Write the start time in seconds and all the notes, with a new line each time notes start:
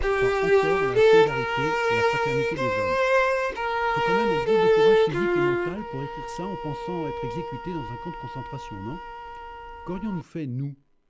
0.01 G4
0.94 A4
1.26 A#4
2.56 C5
3.55 A#4
4.46 A4
5.13 F4
5.74 A#4